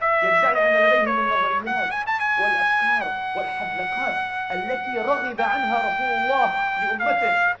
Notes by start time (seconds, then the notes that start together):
0.00 E5
0.54 D#5
1.06 C#5
1.66 F#5
1.90 G#5
2.06 A5
2.19 G#5
3.01 F#5
5.37 G5
6.99 F5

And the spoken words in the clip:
يدعي أن لديه من النظريات والأفكار والحذلقات التي رغب عنها رسول الله لأمته